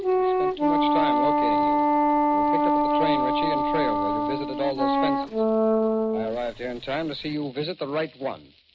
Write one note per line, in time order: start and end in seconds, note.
0.00 0.53 F#4
0.54 4.72 D4
4.72 5.25 C#4
5.28 6.33 A3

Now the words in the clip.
We spent too much time locating you. You were picked up at the train, Ritchie, and trailed while you visited all those fences. I arrived here in time to see you visit the right one.